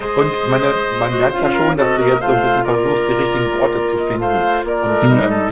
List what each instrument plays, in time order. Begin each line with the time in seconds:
0.00 bassoon G#3, clarinet G#4, oboe C5, flute D#5
1.09 clarinet F#4
1.31 bassoon C#4, clarinet F4, flute F5
1.53 oboe A#4
1.75 bassoon C4, clarinet F#4, oboe A4, flute D#5
1.98 bassoon A#3, oboe A#4
2.20 bassoon A3, clarinet F4, oboe C5, flute F5
2.63 bassoon A#3, oboe A#4, flute D5
3.96 flute D#5
4.18 bassoon A3, oboe C5, flute F5
4.64 bassoon A#3, oboe A#4, flute D5
4.85 bassoon A3
5.08 bassoon G3, clarinet D#4, flute D#5
5.29 oboe A4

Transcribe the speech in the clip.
Und ich meine, man merkt ja schon, dass du jetzt so ein bisschen versuchst, die richtigen Worte zu finden. Und mhm. ähm, wir